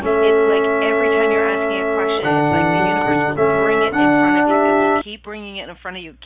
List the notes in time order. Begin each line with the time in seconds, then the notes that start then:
0.00 A3 C#4 A4 E5
2.22 D3 D4 F#5
2.50 E3
2.77 F#3
3.06 D3
3.35 A3 C#4 E5
3.91 D4 F#5
4.45 G4 E5